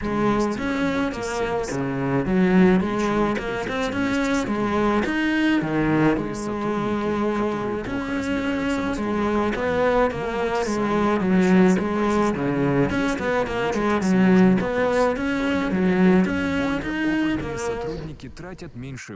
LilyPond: \new Staff \with { instrumentName = "cello" } { \time 4/4 \tempo 4 = 107 gis4 cis'4 ais4 cis4 | fis4 gis4 ais8 c'8 cis'4 | gis4 dis'4 dis4 gis4~ | gis2 cis'2 |
gis4 b4 ais4 gis4 | fis4 gis4 cis4 cis'8 b8 | ais8 gis8 fis4 b4 cis'4 | fis4 cis'4 dis'4 ais4 | }